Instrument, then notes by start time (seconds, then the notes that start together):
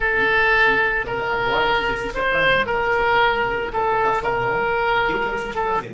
oboe
0.00 A4
1.06 A#4
2.14 C5
2.65 A#4
3.72 A4
4.22 A#4
5.54 A4